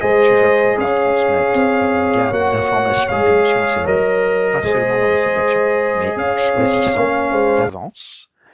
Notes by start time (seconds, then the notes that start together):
0.00 G#3 G#4 C5 D#5
0.77 C#4 C#5 F5
1.54 C4
2.30 A#3 F#4 F#5
3.08 G#3 G#4 F5
3.85 F#3 A#4 D#5
4.63 G#3 G#4 C5
6.16 C#4 C#5 F5
6.56 C4
6.96 A#3 C#4
7.30 G#3 C5